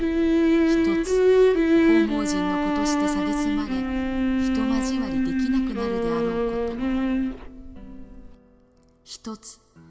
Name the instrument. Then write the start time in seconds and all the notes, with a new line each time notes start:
viola
0.00 E4
1.06 F#4
1.55 E4
2.08 D4
3.67 C4
5.75 A#3
6.78 C4